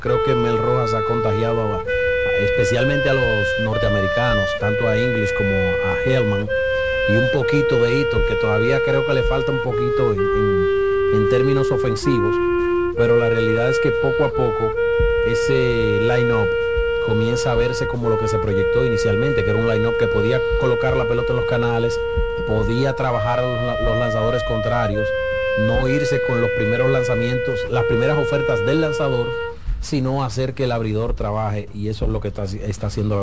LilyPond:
\new Staff \with { instrumentName = "clarinet" } { \time 4/4 \tempo 4 = 65 a'2 b'4 c''4 | d''4 b'2 c''4 | ais'2~ ais'8 gis'8 g'4~ | g'4 f'4 ais'4. a'8 |
ais'2.~ ais'8 a'8 | ais'1~ | ais'4 dis''2 c''4 | b'2 ais'2 | }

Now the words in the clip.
Creo que Mel Rojas ha contagiado a- especialmente a los norteamericanos, tanto a English como a Hellman, y un poquito de Eaton, que todavía creo que le falta un poquito en, en- en términos ofensivos, pero la realidad es que poco a poco ese line-up comienza a verse como lo que se proyectó inicialmente, que era un line-up que podía colocar la pelota en los canales, podía trabajar a los, la- los lanzadores contrarios, no irse con los primeros lanzamientos, las primeras ofertas del lanzador, sino hacer que el abridor trabaje y eso es lo que está, está haciendo la